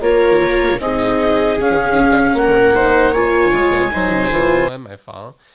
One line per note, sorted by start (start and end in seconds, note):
0.00 0.78 A#3
0.00 0.79 F4
0.00 0.80 A#4
0.00 0.79 C#5
0.79 1.57 C4
0.79 1.58 D#4
0.79 2.37 G#4
0.79 1.58 D#5
1.59 2.75 C#4
1.59 2.33 C#4
1.59 2.37 F5
2.33 3.50 A#3
2.33 3.13 F#5
2.40 2.74 A#4
2.74 3.14 D#4
2.74 3.12 C5
3.12 3.91 F4
3.12 3.90 C#5
3.12 4.69 G#5
3.52 3.91 G#3
3.91 4.31 F#3
3.91 4.30 D#4
3.91 4.69 C5
4.31 4.69 E3
4.31 4.69 F4